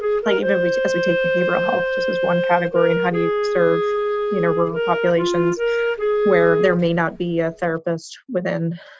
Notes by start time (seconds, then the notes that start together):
0.00 G#4
0.22 A#4
0.41 C5
2.72 A#4
3.11 G#4
4.72 A#4
5.16 F4
5.56 A#4
5.97 G#4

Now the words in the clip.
like even we, as we take behavioral health just as one category and how do you serve you know rural populations where there may not be a therapist within